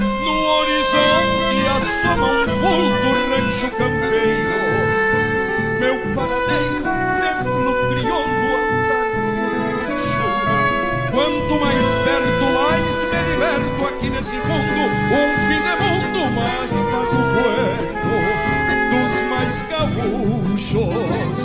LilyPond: \new Staff \with { instrumentName = "oboe" } { \time 4/4 \tempo 4 = 97 c''2. gis'8 ais'8 | b'2 a'2~ | a'2 b'4 fis'4 | b'4 a'2. |
cis''2 b'2~ | b'2. gis'4~ | gis'2. ais'4~ | ais'4 gis'2. | }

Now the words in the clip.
No horizonte assoma um vulto rancho campeiro. Meu paradeiro, templo crioulo, altar sem Quanto mais perto, mais me liberto aqui nesse fundo. Um fim de mundo, mas pago bueno Dos mais gaúchos.